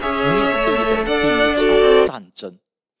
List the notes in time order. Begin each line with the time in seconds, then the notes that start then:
0.00 C#4 G#4 C#5 E5
0.52 A3 A4
1.05 D4 D5 F#5
1.55 F#4 A4 D5
1.81 C4